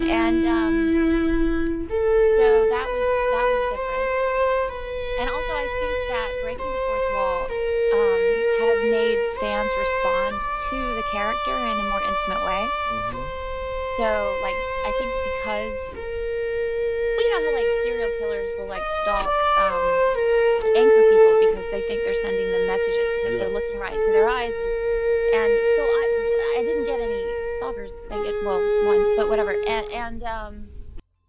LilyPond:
\new Staff \with { instrumentName = "viola" } { \time 4/4 \tempo 4 = 64 e'2 a'4 b'4 | c''4 b'2 c''4 | ais'2 c''4 d''4~ | d''2 c''2~ |
c''4 ais'2. | dis''8 d''8 c''8 ais'8 a'4 ais'4~ | ais'4. a'8 ais'2~ | ais'2 gis'2 | }